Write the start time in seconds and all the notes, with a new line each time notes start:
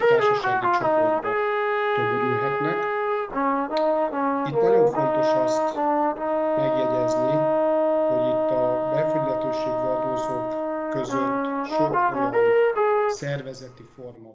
0.00 A#4
0.19 G#4
0.42 F#4
0.62 F4
0.81 D#4
1.23 G#4
3.33 C#4
3.70 D#4
4.11 C#4
4.51 A#3
4.95 D#4
5.75 D4
6.16 D#4
11.08 C#4
11.69 D#4
11.93 F4
12.13 C#4
12.33 A#4
12.75 G#4